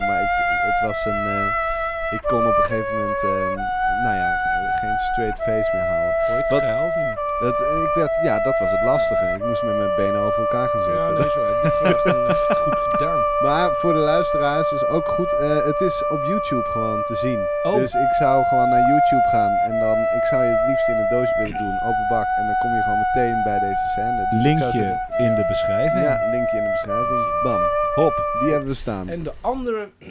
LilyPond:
\new Staff \with { instrumentName = "flute" } { \time 4/4 \tempo 4 = 67 f''4 e''4. d''8 cis''4 | fis''2 e''2 | d''4 e''4. d''4.~ | d''1~ |
d''1 | f''2 e''2 | fis''1 | e''2 d''2 | }